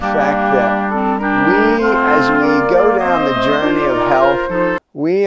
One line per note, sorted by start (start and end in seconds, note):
0.00 1.80 G3
0.00 0.89 A#3
0.00 1.19 D4
0.00 0.90 G4
0.90 1.19 C4
0.90 1.18 A4
1.18 1.78 D4
1.18 1.80 G4
1.18 1.77 A#4
1.77 2.41 A3
1.77 2.68 C4
1.77 2.99 F4
1.77 2.37 C5
2.39 3.01 A#3
2.39 2.98 D5
2.71 3.31 A#3
2.98 3.59 C4
2.98 3.89 C5
2.98 3.58 D#5
3.31 3.61 A3
3.59 3.87 D4
3.59 4.47 F4
3.59 4.19 D5
3.87 4.17 D#4
3.87 4.49 A#4
4.17 4.47 F4
4.17 4.78 C5
4.47 4.78 F3
4.47 4.77 D#4
4.47 4.78 A4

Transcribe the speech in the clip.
fact that we, as we go down the journey of health, we